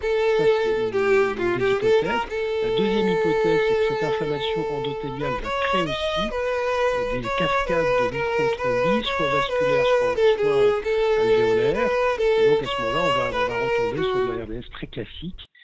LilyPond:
\new Staff \with { instrumentName = "violin" } { \time 4/4 \tempo 4 = 133 a'2 g'4 f'8 g'8 | a'8 ais'8 a'2.~ | a'2.~ a'8 b'8 | cis''4 dis''4 b'2 |
cis''4 b'4 ais'4 b'4 | cis''4 b'4. a'8 gis'4 | a'2 b'4 a'4 | cis''4. b'8 ais'4 fis'4 | }